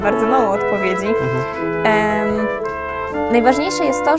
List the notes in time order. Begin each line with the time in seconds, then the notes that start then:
0.00 A3 C#4 E4 A4
0.47 G#3 B4 E5
0.55 B3
0.77 E4
1.05 A3 C5
1.33 A4
1.54 E3 G#4 B4
2.08 G#3 B4 E5
2.36 D5
2.58 A3 A4 C5
3.11 D4 F5
3.39 E4
3.65 F4 B4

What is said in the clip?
bardzo mało odpowiedzi. Mhm. Em, Najważniejsze jest to,